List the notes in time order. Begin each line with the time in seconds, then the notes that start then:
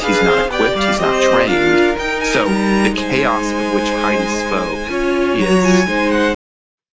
0.00 D4 G#4 B4 F5
0.25 C4 C5
0.48 B3 G4 D5 G5
0.74 G3 F5
0.98 C4 C5 D#5
1.47 D4 F4 A#4 F5
1.96 D#4 G5
2.20 G#5
2.45 G3 A#5
2.92 G#3 C5 G#5
4.89 C#4 F4 C#5
5.37 F#3 F#4 A#5
5.61 F4 G#5
5.86 G#3 D#4 C5
6.10 F#5